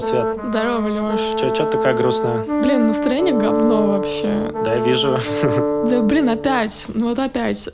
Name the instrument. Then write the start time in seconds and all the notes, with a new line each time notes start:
bassoon
0.00 A3
0.36 G#3
1.07 A3
2.45 D4
3.16 D3
4.52 A3
5.22 D3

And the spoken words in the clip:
Свет. Здорово, Лёш. Че, чё такая грустная? Блин, настроение говно вообще. Да, я вижу. Да, блин, опять, ну вот опять